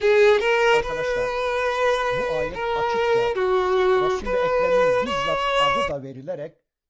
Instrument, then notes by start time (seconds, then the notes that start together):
violin
0.00 G#4
0.40 A#4
0.82 B4
2.54 A#4
3.35 F#4
4.25 B4
5.06 C#5